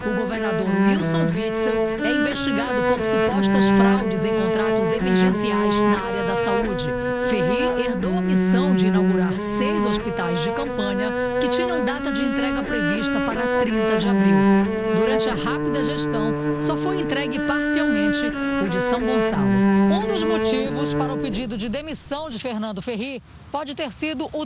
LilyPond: \new Staff \with { instrumentName = "cello" } { \time 4/4 \tempo 4 = 90 b8 a8 g8 e8 a4 d'8 cis'8 | b8 a8 g4 a4. fis8 | gis4 ais4 b2 | fis2 gis4 ais4 |
b2 cis'4 d'8 cis'8 | b8 a8 g4 a4 d4~ | d2 d'4. cis'8 | b8 a8 g4 a4 d4 | }